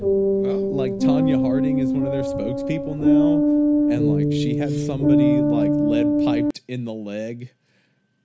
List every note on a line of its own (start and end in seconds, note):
0.00 0.99 G3
0.99 1.98 C4
1.98 2.98 C#4
3.01 3.95 D4
3.95 4.95 D3
5.02 6.50 D4